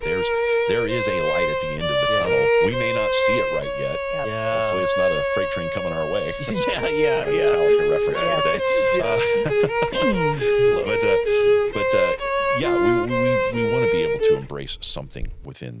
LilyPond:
\new Staff \with { instrumentName = "violin" } { \time 4/4 \tempo 4 = 133 ais'2 c''2 | d''4 ais'4 c''2 | cis''1~ | cis''2~ cis''8 b'8 ais'4 |
gis'2 cis''4 c''4 | ais'4 gis'8 ais'8 c''8 ais'8 gis'4 | ais'4 gis'4 c''4 cis''4 | f'4 c''4 ais'4. a'8 | }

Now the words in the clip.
There's there is a light at the end of the tunnel. We may not see it right yet. Yep. yeah, Hopefully, it's not a freight train coming our way. yeah, yeah, My yeah. Metallica reference Yes. for the day. yeah. but uh, but uh, yeah, we we we, we want to be able to embrace something within